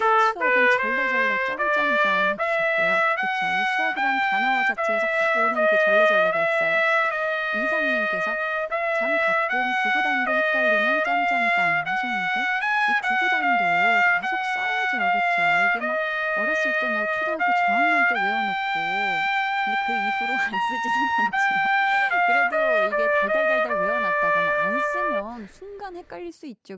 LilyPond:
\new Staff \with { instrumentName = "trumpet" } { \time 4/4 \tempo 4 = 76 a'8 b'8 c''4 d''4 e''4 | fis''4 g''4 e''4 dis''4 | e''4 dis''2 e''4 | fis''4 dis''4 f''4 fis''4 |
gis''8 fis''8 f''4 fis''4 f''4 | dis''2 f''4 g''4~ | g''2 ais''4 g''4 | f''8 dis''8 d''8 dis''8 d''2 | }